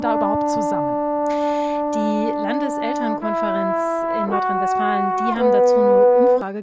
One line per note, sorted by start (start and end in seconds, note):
0.00 3.21 D4
3.21 4.28 E4
4.31 5.36 F#4
5.36 6.41 B3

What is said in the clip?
da überhaupt zusammen? Die Landeselternkonferenz in Nordrhein-Westfalen, die haben dazu eine Umfrage